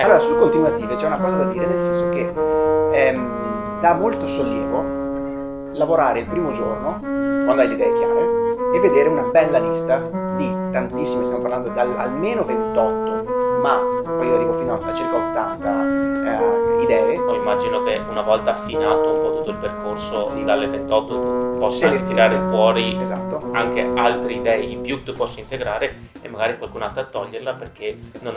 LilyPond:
\new Staff \with { instrumentName = "bassoon" } { \time 4/4 \tempo 4 = 77 ais4 gis8 fis8 f4 dis4 | gis4 cis2. | gis4 cis'4 ais4 b4 | e4 fis4 b,4 gis4 |
a4 b4 e4 e'4 | cis'4 ais4 b4 gis4 | dis4 gis4 cis4 b,4 | fis2 b,2 | }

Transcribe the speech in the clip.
Allora, su continuative c'è una cosa da dire, nel senso che ehm, dà molto sollievo lavorare il primo giorno, quando hai le idee chiare, e vedere una bella lista di tantissime, stiamo parlando da almeno 28, ma poi io arrivo fino a circa 80 eh, idee. Poi immagino che una volta affinato un po' tutto il percorso Sì. dalle 28 tu possa tirare fuori Esatto. anche altre idee in più che tu possa integrare e magari qualcun'altra toglierla perché non